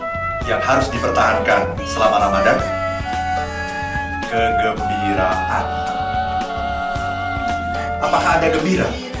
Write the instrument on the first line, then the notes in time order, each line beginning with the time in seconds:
flute
0.00 E5
0.43 D#5
0.88 C#5
1.31 B4
1.76 C#5
2.16 D5
2.58 E5
3.03 F#5
3.47 G#5
4.30 F5
4.77 F#5
5.15 G#5
5.61 F#5
6.47 F5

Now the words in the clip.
yang harus dipertahankan selama Ramadan? Kegembiraan. Apakah Anda gembira